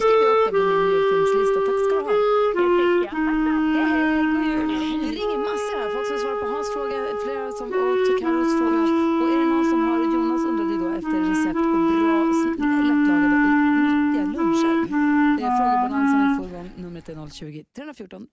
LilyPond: \new Staff \with { instrumentName = "clarinet" } { \time 4/4 \tempo 4 = 117 a'4 g'2. | gis'4 f'4 dis'2~ | dis'2 gis'2~ | gis'2. fis'4 |
e'1~ | e'4. dis'4 e'4.~ | e'8 d'2.~ d'8 | e'4 d'4 b4 cis'4 | }